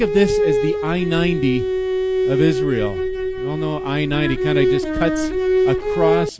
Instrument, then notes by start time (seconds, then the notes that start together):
viola
0.00 G#4
0.98 F#4
4.12 E4
4.35 F#4
4.83 D#4
5.30 F#4
5.81 G#4